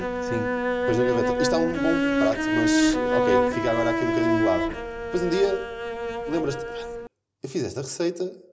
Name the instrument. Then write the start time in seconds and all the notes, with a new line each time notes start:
cello
0.00 B3
1.74 C#4
2.35 D#4
2.93 B3
3.51 E4
4.72 A#3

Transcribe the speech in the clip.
Sim. Pões na gaveta. Isto é um bom prato, mas, ok, fica agora aqui um bocadinho de lado. Depois um dia, lembras-te, eu fiz esta receita,